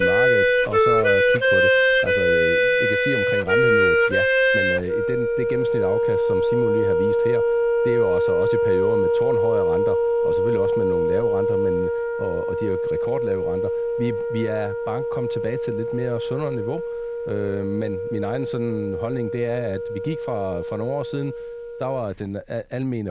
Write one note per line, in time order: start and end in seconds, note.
0.00 0.68 B4
0.71 1.03 A4
1.03 1.38 B4
1.40 2.06 C5
2.06 3.44 B4
3.47 4.10 A#4
4.10 4.79 C5
4.83 22.08 A#4